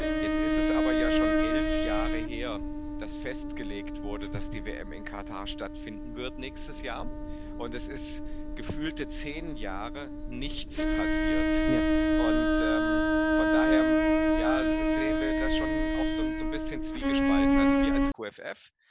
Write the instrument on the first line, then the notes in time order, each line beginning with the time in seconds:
viola
0.00 D#4
2.25 D4
10.77 D#4
17.00 C#4